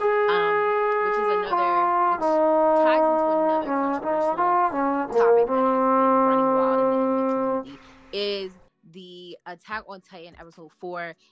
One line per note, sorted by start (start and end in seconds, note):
0.00 1.46 G#4
1.49 2.19 F4
2.19 3.65 D#4
3.65 4.01 C#4
4.02 4.37 D#4
4.37 4.71 F4
4.71 5.08 C#4
5.12 5.46 A#3
5.46 7.66 C4